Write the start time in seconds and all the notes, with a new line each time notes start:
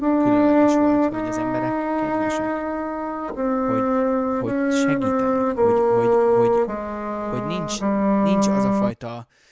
0.00 D4
1.11 D#4
3.35 C4
4.44 C#4
4.99 C4
5.56 A#3
6.66 G#3
7.79 G3